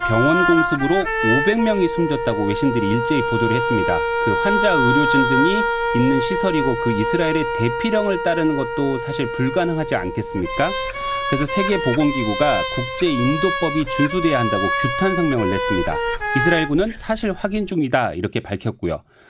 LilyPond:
\new Staff \with { instrumentName = "oboe" } { \time 4/4 \tempo 4 = 115 f'4. g'8 a'4 ais'4~ | ais'1~ | ais'1~ | ais'1~ |
ais'1 | c''4 cis''4 c''8 ais'8 c''4~ | c''4 cis''4. c''8 cis''4~ | cis''4. b'4 ais'8 gis'4 | }